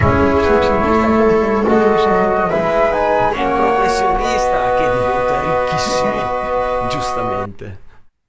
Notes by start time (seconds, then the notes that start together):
0.00 C#4 E4 G#4 C#5
0.43 B3
0.81 A3 A4
1.67 G#3 F#4 D#5
2.08 F#3
2.49 G#3 E4 B4 E5
2.91 D#4 G#5
3.32 A#3 C#4 C#5 F#5
3.77 F#4
4.16 B3 B4 D#5